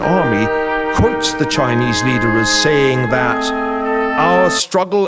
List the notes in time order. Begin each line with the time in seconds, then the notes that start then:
0.00 D#3 D#4 G4 A#4
1.52 G#3 G#4 C5
3.07 A3 C4 D#5
3.83 A4